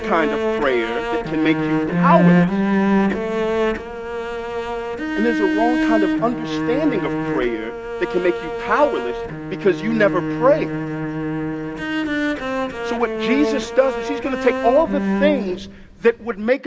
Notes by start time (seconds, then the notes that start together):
0.00 A3
0.63 A#3
1.25 D#3
1.91 F3
2.48 G3
3.13 A3
3.76 A#3
4.98 D#4
6.18 D#3
7.43 A#3
9.30 D#3
11.77 D#4
12.06 D4
12.39 C4
12.70 A#3
13.00 A3
13.62 A#3
14.23 C4
14.86 G3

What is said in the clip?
kind of prayer that can make you powerless. And there's a wrong kind of understanding of prayer that can make you powerless because you never pray. So, what Jesus does is he's going to take all the things that would make